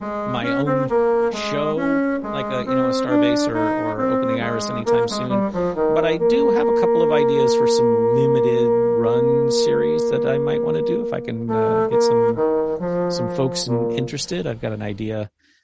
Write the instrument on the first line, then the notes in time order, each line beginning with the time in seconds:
bassoon
0.01 G#3
0.42 C#4
0.66 C4
0.89 A#3
1.32 G#3
1.75 C#4
2.22 G#3
2.65 C4
3.08 D4
3.53 D#4
3.96 C4
4.39 G#3
4.85 A#3
5.10 G#3
5.28 G3
5.53 F3
5.74 D#3
6.18 A#3
11.47 A3
11.89 A#3
12.35 D#3
12.79 F3
13.65 A#2